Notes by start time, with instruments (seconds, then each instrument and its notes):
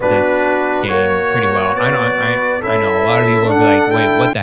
0.00 tuba B3, trombone D4, horn F#4, trumpet B4
0.87 tuba A#3, trombone F#4, horn C#5, trumpet C#5
1.74 tuba B3, trumpet D5
2.19 horn B4
2.60 tuba C#4, trombone E4, horn A4, trumpet E5
3.46 trombone D4, tuba D4, trumpet F#5
3.91 trombone E4, trumpet G5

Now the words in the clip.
this game pretty well. I don't I I know a lot of people will be like, wait, what the